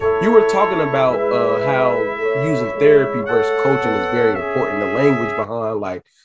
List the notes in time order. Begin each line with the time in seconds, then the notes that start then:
0.00 A3 E4 A4 C#5
1.08 G#3 B4 E5
2.16 A3 C#5
2.74 G#3
3.25 A3 A4 F#5
3.82 B3
4.33 C#4 G#4 E5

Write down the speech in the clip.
You were talking about uh how using therapy versus coaching is very important, the language behind like